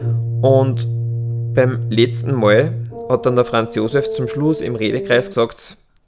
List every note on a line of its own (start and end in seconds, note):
0.00 2.90 A#2
2.92 3.88 A#3
3.89 4.86 A3
4.86 5.34 G3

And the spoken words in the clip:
Und beim letzten Mal hat dann der Franz Josef zum Schluss im Redekreis gesagt,